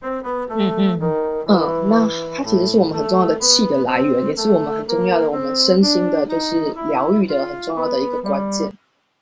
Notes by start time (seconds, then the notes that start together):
0.01 C4
0.23 B3
0.49 A3
0.99 D#3
1.45 E3
2.41 A2
2.92 A3
3.39 B3
3.86 C4
4.36 A3
4.87 A#3
5.31 C4
5.80 D4
6.27 D#4
6.75 E4
7.28 F4
7.74 B3
8.23 G3